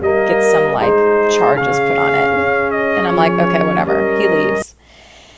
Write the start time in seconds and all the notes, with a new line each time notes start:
0.00 G3 A#3 A#4 D#5
0.78 G#3 D#4 G#4 C5
1.52 C#3 C#4 F5
2.33 C#4
2.71 D#5
3.06 F3 C#5
3.85 G3 A#4 D#5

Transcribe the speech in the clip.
gets some like charges put on it. And I'm like, okay, whatever. He leaves.